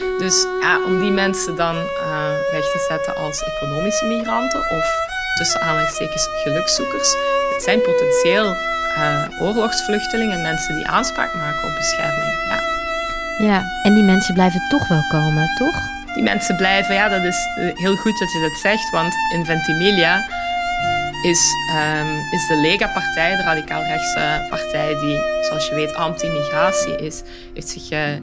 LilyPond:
\new Staff \with { instrumentName = "violin" } { \time 4/4 \tempo 4 = 71 fis'2 cis''2 | dis''4 e''4 fis''8 e''8 dis''4 | cis''4 b'4 e''4 fis''4~ | fis''4 e''2. |
fis''4 g''2 f''4~ | f''4 ais''4 a''4 g''4 | f''4 ais''4 a''4 g''4 | f''4 dis''2 d''4 | }